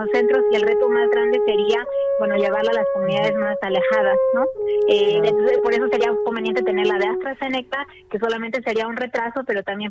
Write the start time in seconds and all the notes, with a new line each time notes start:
0.00 G#4
1.83 C#5
3.68 C5
4.55 G#4
6.37 F#4